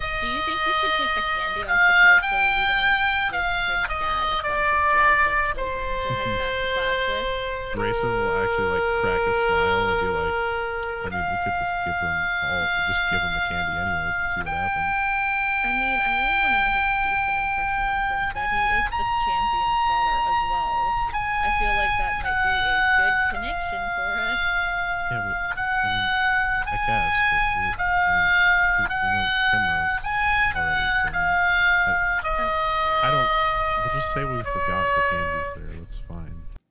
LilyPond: \new Staff \with { instrumentName = "oboe" } { \time 4/4 \tempo 4 = 54 dis''4. f''8 g''4 f''8 dis''8 | d''4 c''2 ais'4~ | ais'2 f''2~ | f''4 g''2.~ |
g''8 gis''8 ais''2 gis''4 | fis''4 f''2 fis''4 | gis''4 f''4 fis''4 gis''8 fis''8 | f''4 dis''2 cis''4 | }